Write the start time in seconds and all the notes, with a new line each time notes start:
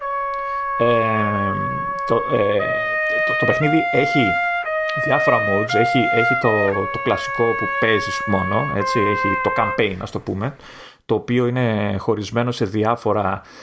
0.00 C#5
2.58 D#5
3.61 F5
4.64 D#5
5.68 F5
6.43 D#5
6.71 C#5
8.78 C5